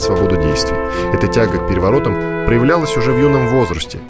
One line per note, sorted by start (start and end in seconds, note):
0.00 0.92 A3
0.00 1.86 C4
0.00 0.92 E4
0.00 1.89 A4
0.92 1.86 F3
0.92 1.86 A4
1.87 2.80 E3
1.87 3.72 E4
1.87 2.81 G#4
1.87 2.81 B4
2.81 3.72 A3
2.81 3.72 A4
2.81 3.72 C5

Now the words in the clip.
свободу действий. Эта тяга к переворотам проявлялась уже в юном возрасте.